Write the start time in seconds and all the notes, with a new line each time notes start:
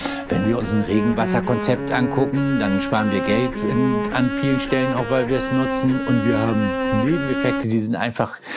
0.00 C#4
0.30 C4
0.63 A#3
0.88 G#3
1.18 F#3
1.44 G#3
1.75 C#3
2.36 C#4
2.93 C4
3.54 G#3
4.11 C#4
4.67 C4
4.99 A#3
5.29 C4
5.91 C#4
6.49 C4
7.09 C#4